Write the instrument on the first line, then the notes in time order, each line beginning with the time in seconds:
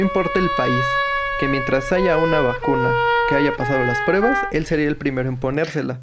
oboe
0.00 C#5
1.94 B4
2.61 A#4
3.58 G#4
4.19 G4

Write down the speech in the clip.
importa el país, que mientras haya una vacuna que haya pasado las pruebas, él sería el primero en ponérsela.